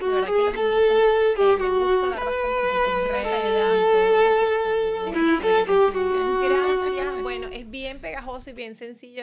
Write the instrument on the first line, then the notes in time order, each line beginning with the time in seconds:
violin
0.00 F#4
0.27 G#4
0.55 A4
1.36 G4
1.59 F#4
2.16 B4
3.23 A4
5.14 E4
5.42 A4
5.67 G4
5.94 F#4